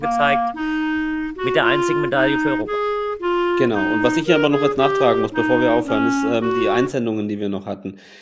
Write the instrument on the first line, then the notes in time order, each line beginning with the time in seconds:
clarinet
0.01 A#3
0.54 D#4
1.35 F#4
1.60 F4
2.12 D#4
2.64 G#4
3.19 F4
3.71 D#4
4.25 A#4
4.49 G#4
4.76 G4
5.31 D#4
5.84 C#4
6.38 F#4